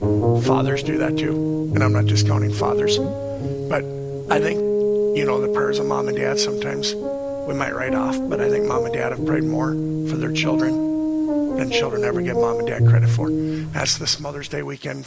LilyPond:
\new Staff \with { instrumentName = "tuba" } { \time 4/4 \tempo 4 = 141 gis,8 ais,8 c8 cis8 dis2 | gis,2 gis4 cis'4 | cis2 gis2~ | gis1~ |
gis8 cis'2 c'4 gis8~ | gis8 ais4 dis2~ dis8~ | dis8 dis'2 d'8 c'8 ais8 | gis8 f8 ais4 ais,4 dis4 | }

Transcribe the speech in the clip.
Fathers do that too. And I'm not discounting fathers. But I think, you know, the prayers of mom and dad sometimes we might write off, but I think mom and dad have prayed more for their children than children ever give mom and dad credit for. That's this Mother's Day weekend,